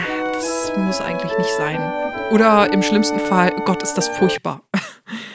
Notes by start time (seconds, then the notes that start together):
0.00 D#4 F#4 B4 F#5
0.40 E4 G#5
0.47 E4
0.64 D#4
0.85 C#4 C#5
1.06 B3
1.28 A3 A5
1.70 B3 D4 D5 G5
2.12 C#4 E4 A4
2.58 D4 F#5
3.95 A#3 A#4 G5
4.16 A3 C5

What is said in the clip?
das muss eigentlich nicht sein. Oder im schlimmsten Fall, Gott, ist das furchtbar.